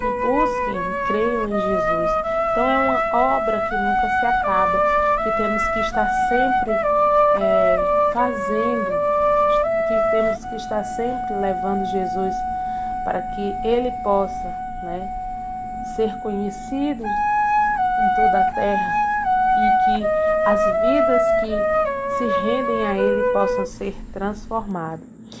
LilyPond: \new Staff \with { instrumentName = "flute" } { \time 4/4 \tempo 4 = 81 b'4 cis''4 dis''4 e''4~ | e''4 fis''4 d''4 e''4 | fis''4 e''16 d''8. e''8 d''8 cis''4 | d''4 e''4 fis''2~ |
fis''1~ | fis''2. gis''4 | fis''4 gis''4 fis''4 dis''4 | e''4 dis''8 cis''4. b'4 | }